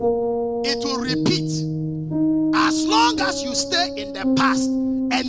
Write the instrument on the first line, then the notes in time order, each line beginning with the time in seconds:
tuba
0.00 A#3
1.05 D#3
2.11 D#4
3.17 C#4
4.22 C4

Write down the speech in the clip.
It will repeat. As long as you stay in the past and